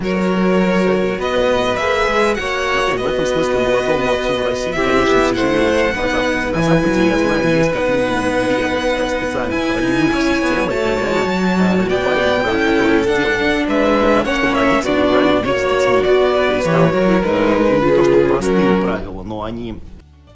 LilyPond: <<
  \new Staff \with { instrumentName = "violin" } { \time 4/4 \tempo 4 = 101 cis''2 dis''4 e''4 | fis''4 dis''2. | e''4 fis''2 gis''4~ | gis''4 fis''2. |
gis''2 a''2 | g''2 fis''4 e''4 | fis''8 e''8 d''4 cis''4 d''4 | cis''4 b'2 ais'4 | }
  \new Staff \with { instrumentName = "violin" } { \time 4/4 ais'2 b'2 | cis''4 b'2. | g'4 c''4 b'2~ | b'1~ |
b'4 cis''2. | d''4 a'2 b'4 | cis''4 fis'4 cis''4 fis'8 b'8~ | b'8 ais'4. gis'4 fis'4 | }
  \new Staff \with { instrumentName = "viola" } { \time 4/4 fis'2. gis'4 | fis'1 | e'2 dis'4 e'4~ | e'4 dis'2. |
e'2 fis'2~ | fis'4 e'4 d'2 | cis'4 d'4 fis'2 | g'8 fis'16 e'16 dis'4 f'4 cis'4 | }
  \new Staff \with { instrumentName = "cello" } { \time 4/4 fis2 b4 ais8 gis8 | ais4 b2. | c'8 b8 a4 b4 e8 fis8 | gis8 e8 b2. |
e'8 dis'8 cis'8 b8 a8 gis8 fis4 | b4 cis'4 d'4 gis4 | ais4 b4 ais4 b4 | e8 fis8 gis4 cis4 fis4 | }
>>